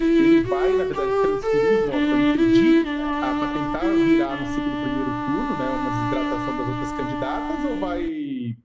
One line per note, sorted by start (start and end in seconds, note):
0.00 0.45 E4
0.45 0.92 F#4
0.94 1.42 G4
1.42 1.90 A4
1.92 2.37 D4
2.37 2.84 E4
2.84 3.79 D4
3.81 4.28 E4
4.29 8.08 D4